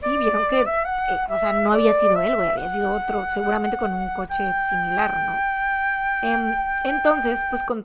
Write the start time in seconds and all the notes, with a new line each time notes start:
0.01 D5
0.65 E5
0.84 F#5
1.28 E5
1.72 D5
2.15 E5
2.56 F#5
4.29 G5